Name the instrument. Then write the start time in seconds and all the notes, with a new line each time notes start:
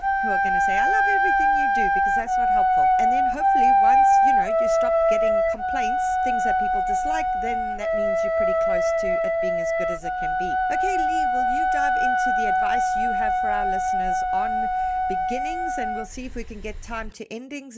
flute
0.00 G5
2.24 F#5
3.38 G5
4.44 E5
5.56 F#5
7.77 E5
9.98 F#5